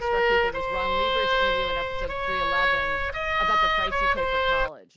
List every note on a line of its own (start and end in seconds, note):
0.00 0.52 A#4
0.53 2.08 C5
2.08 3.12 C#5
3.13 3.90 D#5
3.90 4.16 C#5
4.16 4.68 C5